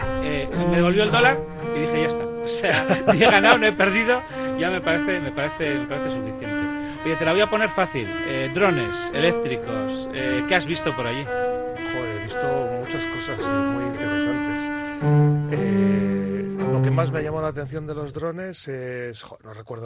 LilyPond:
\new Staff \with { instrumentName = "double bass" } { \time 4/4 \tempo 4 = 112 c'4 f4 dis4 ais4~ | ais4 c'4 d'4 dis'4 | c'4 d'4 dis'8 d'8 c'4 | d'4 dis'2 e'4 |
f'4 ais4 c'4 d'4 | dis'4 b4 e'4 b4 | e'4 cis'4 d'2 | d4 g2 c4 | }